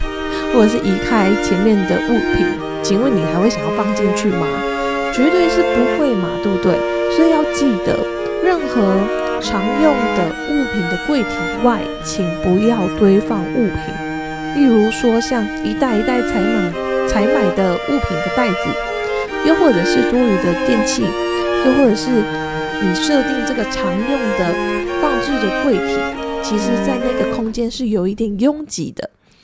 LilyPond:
<<
  \new Staff \with { instrumentName = "violin" } { \time 4/4 \tempo 4 = 70 dis''4 f''4 g''4 dis''4~ | dis''4 f''2 d''4~ | d''2 dis''4 f''4 | fis''4 f''8 dis''2 g''8~ |
g''2~ g''8 f''4 dis''8~ | dis''8 f''2 g''4 gis''8~ | gis''8 ais''8 gis''8 g''2~ g''8 | gis''4 g''4 f''8 dis''4. | }
  \new Staff \with { instrumentName = "violin" } { \time 4/4 ais'1 | c''4 cis''4 c''4 ais'4~ | ais'4. gis'8 fis'4 b'4 | ais'1~ |
ais'2.~ ais'8 c''8~ | c''8 d''4.~ d''16 c''16 ais'4 c''8~ | c''8 d''4 ais'2 c''8~ | c''4 cis''8 dis''8 gis'8 ais'4 c''8 | }
  \new Staff \with { instrumentName = "viola" } { \time 4/4 g'4 f'4 dis'8 f'8 g'4 | gis'2 f'2~ | f'2 dis'2~ | dis'4 d'4 dis'2~ |
dis'2~ dis'8 f'4 g'8 | gis'8 ais'4. gis'8 g'8 f'8 dis'8~ | dis'8 f'4 dis'2~ dis'8~ | dis'8 f'4 dis'8 cis'4. c'8 | }
  \new Staff \with { instrumentName = "cello" } { \time 4/4 dis'4 d'4 dis'4 dis4 | gis4 cis'4 a4 ais4~ | ais2 b8 ais8 gis4 | ais2 dis2~ |
dis4. dis'4 d'4 c'8~ | c'8 ais2 dis'8 d'8 c'8~ | c'8 ais4 dis4 dis'8 d'8 c'8 | ais8 gis8 ais8 c'8 cis'8 ais8 g8 a8 | }
>>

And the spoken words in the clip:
或者是移开前面的物品，请问你还会想要放进去吗？绝对是不会嘛，对不对？所以要记得，任何常用的物品的柜体外，请不要堆放物品。例如说，像一袋一袋采买采买的物品的袋子，又或者是多余的电器，又或者是你设定这个常用的放置的柜体，其实在那个空间是有一点拥挤的。